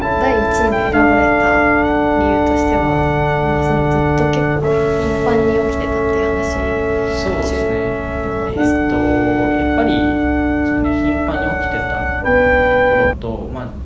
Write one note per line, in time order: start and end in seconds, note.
0.00 0.91 C#4
0.00 0.92 E4
0.00 12.22 A4
0.00 0.70 A5
0.71 0.93 G5
0.91 2.75 D4
0.91 4.62 D4
0.91 1.83 F5
1.83 4.60 F#5
2.76 4.60 D3
4.60 8.52 A3
4.60 8.53 C#4
4.60 8.55 E5
8.53 13.13 D4
8.53 11.29 D4
8.53 10.83 F#5
10.83 11.30 E5
11.29 12.22 C#4
11.29 12.24 F#5
12.22 13.13 B3
12.22 13.13 B4
12.22 13.13 G5